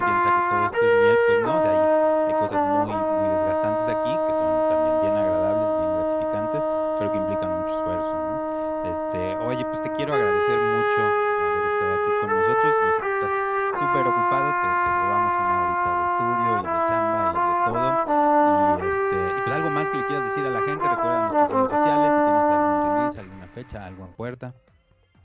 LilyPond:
\new Staff \with { instrumentName = "trombone" } { \time 4/4 \tempo 4 = 83 f'4 ais'4 dis'4. d'8 | dis'1~ | dis'1~ | dis'2 gis'2~ |
gis'4 a'4 g'4 f'4~ | f'2. e'4 | f'8 e'8 d'4 g'2~ | g'8. f'16 e'8 d'16 c'16 d'2 | }